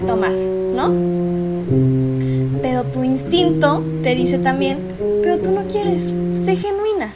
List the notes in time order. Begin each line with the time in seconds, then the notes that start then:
0.00 F#3
0.82 F3
1.69 C3
2.52 C#3
3.34 D#3
4.16 F3
4.58 F#3
4.98 G#3
5.40 F#3
5.82 F3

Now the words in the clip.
tomar, ¿no? Pero tu instinto te dice también, pero tú no quieres. Sé genuina,